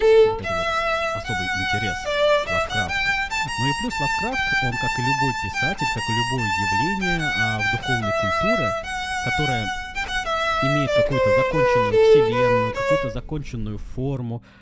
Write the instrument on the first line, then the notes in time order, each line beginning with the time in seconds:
violin
0.00 A4
0.43 E5
1.23 F#5
2.05 D5
2.46 E5
2.69 F#5
2.88 G5
3.30 A5
3.47 A#5
3.90 A5
4.32 G5
4.71 A5
5.53 G5
5.78 A5
5.97 A#5
6.38 A5
7.00 G5
7.18 F#5
7.58 G5
7.82 F#5
8.02 E5
8.83 F#5
9.95 G5
10.08 F#5
10.25 E5
10.86 D5
11.11 C5
11.52 B4
11.91 A4
12.31 B4
12.74 C#5